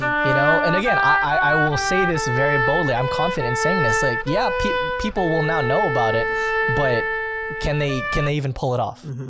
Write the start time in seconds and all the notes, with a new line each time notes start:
0.00 D4
0.84 G4
1.28 F#4
1.71 G4
2.13 A4
2.95 B4
3.38 A4
4.26 B4
5.15 A4
7.88 D5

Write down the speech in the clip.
you know. And again, I, I I will say this very boldly. I'm confident in saying this. Like, yeah, pe- people will now know about it, but can they can they even pull it off?